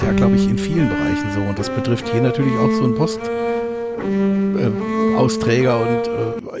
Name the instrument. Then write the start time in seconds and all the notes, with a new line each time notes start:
double bass
0.00 G3
0.77 D4
1.60 C4
2.02 A#3
2.40 A3
3.19 A#3
4.01 G3
4.80 A3
5.60 A#3